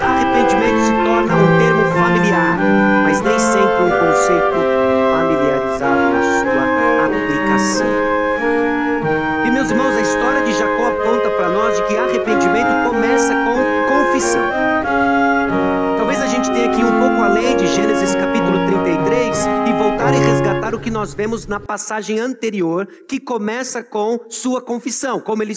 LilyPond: <<
  \new Staff \with { instrumentName = "clarinet" } { \time 4/4 \tempo 4 = 93 c''2 g''4 a''4 | g''4 f''2 e''4~ | e''4 f''8 g''8 gis''4 ais''4 | gis''2 g''4 gis''4~ |
gis''4 dis''2 f''4 | g''4 gis''4 g''4 f''4 | dis''2 f''4 cis''4~ | cis''4 dis''2 cis''4 | }
  \new Staff \with { instrumentName = "flute" } { \time 4/4 g'4 a'4 c''2 | b'4 c''4 d''4 c''4~ | c''4 ais'4 c''4 cis''4 | c''4 ais'2 c''4~ |
c''2. gis'4 | ais'4 c''4 cis''8 dis''8 gis'4 | ais'4 gis'8 fis'8 f'2 | ais'2 gis'2 | }
  \new Staff \with { instrumentName = "clarinet" } { \time 4/4 e'4. f'8 g'4 f'8 e'8 | d'4 a'4 g'2~ | g'4 f'4 dis'2~ | dis'4 d'4 dis'2~ |
dis'4 gis'4. fis'8 f'8 dis'8 | cis'4 dis'8 f'4 dis'8 cis'4~ | cis'4 c'2 cis'4~ | cis'2 c'4 f'4 | }
  \new Staff \with { instrumentName = "double bass" } { \time 4/4 c'8 b8 a4 e4 f4 | g4 a4 b4 c'4~ | c'4 cis'4 c'8 ais8 gis8 g8 | gis4 ais4 dis4 gis4~ |
gis2. cis'8 c'8 | ais4 gis4 ais8 c'8 cis'4 | fis4 gis4 a4 ais8 gis8 | fis8 f8 fis8 dis8 gis4 cis4 | }
>>